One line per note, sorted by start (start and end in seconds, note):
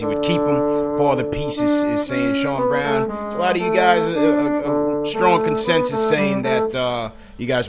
0.00 1.54 D3
1.55 2.07 D4
2.07 2.55 C#4
2.55 2.81 B3
2.83 3.07 A3
3.07 3.58 G#3
3.58 4.09 A3
4.14 4.63 D4
4.63 5.12 D3
5.12 5.63 A3
5.63 5.89 B3
5.90 6.16 A3
6.16 6.42 G3
6.42 6.68 A3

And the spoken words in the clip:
he would keep him. Father Peace is, is saying Sean Brown. It's a lot of you guys, a, a, a strong consensus saying that uh, you guys